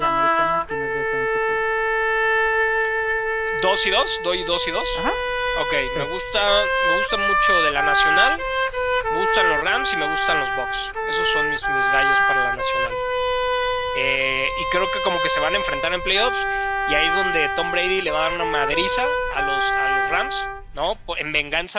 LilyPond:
\new Staff \with { instrumentName = "oboe" } { \time 4/4 \tempo 4 = 93 e'4 a'2.~ | a'2. b'4~ | b'2 c''4 d''4 | g'4 c''8 b'8 a'4 g'4~ |
g'4 a'4 g'4. c''8 | b'2 c''2~ | c''4 g'2. | c''8 a'8 b'4 g'2 | }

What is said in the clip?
la americana, ¿a quiénes ves en el Super Bowl? ¿Dos y dos? ¿Doy dos y dos? Ajá. Ok, me gusta, me gusta mucho de la nacional, me gustan los Rams y me gustan los Bucks. Esos son mis, mis gallos para la nacional. Eh, y creo que como que se van a enfrentar en playoffs y ahí es donde Tom Brady le va a dar una madriza a los, a los Rams, ¿no? En venganza